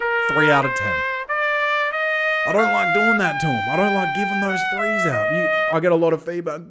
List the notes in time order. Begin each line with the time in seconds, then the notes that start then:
0.00 A#4
0.62 C5
1.28 D5
1.91 D#5
2.57 F5
3.22 G5
4.48 F#5
4.78 E5
5.11 D#5